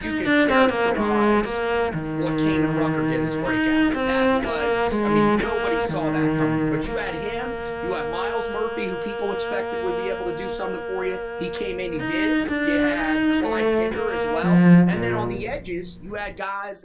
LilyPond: \new Staff \with { instrumentName = "cello" } { \time 4/4 \tempo 4 = 125 dis'8 d'8 c'8 ais8 gis4 ais4 | dis2.~ dis16 dis'8.~ | dis'16 c'4 ais4 gis4 ais8.~ | ais16 dis2 ais4.~ ais16~ |
ais1~ | ais1~ | ais4 dis'4 d'4 dis'4 | a4 ais4 f4 ais,4 | }